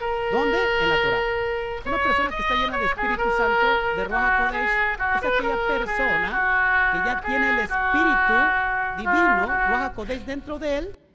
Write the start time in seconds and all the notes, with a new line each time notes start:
0.00 A#4
1.85 C#5
2.30 D#5
2.71 C#5
2.97 G#4
3.17 A#4
4.10 F#4
4.52 G#4
4.98 F#4
5.21 B4
5.42 A#4
5.85 G#4
6.31 F#4
7.23 G#4
7.69 F#4
9.03 F4
9.47 F#4